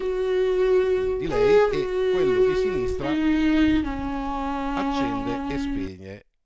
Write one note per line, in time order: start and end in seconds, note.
0.00 1.28 F#4
1.30 1.71 G#4
1.71 3.00 F#4
3.03 3.83 D#4
3.83 5.87 C#4